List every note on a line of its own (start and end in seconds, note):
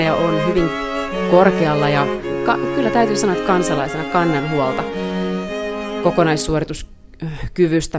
0.00 0.57 G#3
0.00 1.12 G#4
0.00 0.55 C5
0.00 0.55 D#5
0.55 1.11 C#4
0.55 1.64 C#5
0.55 1.10 E5
1.11 1.64 F#3
1.11 1.67 A4
1.11 2.21 D#5
1.64 2.19 G#3
1.64 1.94 G#4
1.64 2.18 C5
1.94 2.20 F#4
2.19 3.28 C#3
2.19 3.29 F4
2.19 4.39 G#4
2.19 3.29 C#5
3.29 3.85 C4
3.29 3.83 D#4
3.29 3.84 D#5
3.83 5.46 C#4
3.83 4.10 C#4
3.83 4.92 F5
4.10 4.37 C4
4.38 4.62 A#3
4.38 5.48 A#4
4.62 4.90 G#3
4.92 5.46 F#3
4.92 6.55 D#5
5.46 6.55 G#3
5.46 6.55 C4
5.46 6.57 G#4